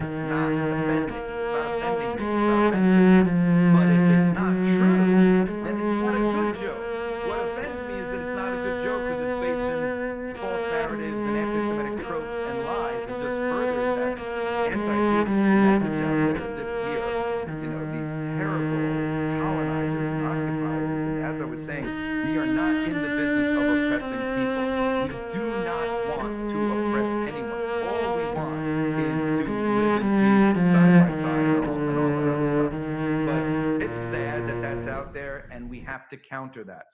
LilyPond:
\new Staff \with { instrumentName = "cello" } { \time 4/4 \tempo 4 = 55 dis4 ais4 gis8 fis8 f4 | fis4 gis4 ais4 b4~ | b4. ais8 gis4 ais4 | b4 ais8 gis8 g8 dis8 ais4 |
dis1 | dis'4 d'4 c'4 ais4 | gis4 ais4 dis4 gis8 g8 | f8 dis8 d4 dis4 ais,4 | }